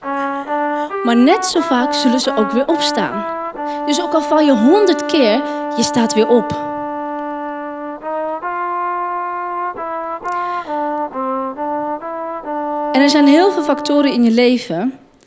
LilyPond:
\new Staff \with { instrumentName = "trombone" } { \time 4/4 \tempo 4 = 135 cis'4 d'4 g'4 fis'8 e'8 | d'4 cis'4 d'4 e'4 | d'1~ | d'1~ |
d'2 dis'4 f'4~ | f'2 e'4 f'4 | d'4 c'4 d'4 e'4 | d'1 | }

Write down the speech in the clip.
Maar net zo vaak zullen ze ook weer opstaan. Dus ook al val je honderd keer, je staat weer op. En er zijn heel veel factoren in je leven